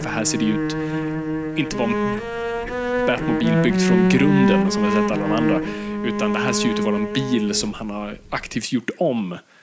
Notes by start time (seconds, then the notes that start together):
0.00 D#3
1.71 G#3
2.18 A#3
2.68 B3
3.19 D#3
3.43 E3
3.67 F#3
4.18 G3
4.66 G#3
5.13 D#3
5.64 G#3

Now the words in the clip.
För här ser det ju ut, inte vara en Batmobil byggd från grunden som vi har sett alla de andra. Utan det här ser ut att vara en bil som han har aktivt gjort om